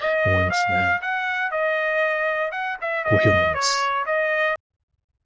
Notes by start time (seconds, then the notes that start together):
0.00 D#5
0.50 F5
1.01 F#5
1.51 D#5
2.51 F#5
2.81 E5
3.04 D#5
3.54 C#5
4.06 D#5